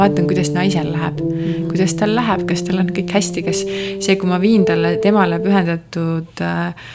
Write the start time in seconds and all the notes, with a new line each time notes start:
0.00 D3
1.16 E3
2.32 F3
3.41 G3
4.53 A3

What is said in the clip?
vaatan, kuidas naisel läheb mm, -hmm. kuidas tal läheb, kas tal on kõik hästi, kas see, kui ma viin talle, temale pühendatud äh,